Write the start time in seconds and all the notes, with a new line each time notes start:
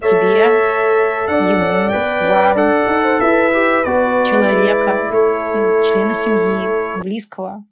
0.01 A3 A4 C#5 E5
1.27 D4 D5 F#5
1.58 C#4
1.89 B3 B4 G5
2.23 C#4
2.53 D4 A4 F#5
2.86 D#4
3.03 C5
3.19 E4 B4 E5
3.52 G4
3.84 B3 F#4 D5
4.44 G#3 E4
5.09 A3 A4 C#5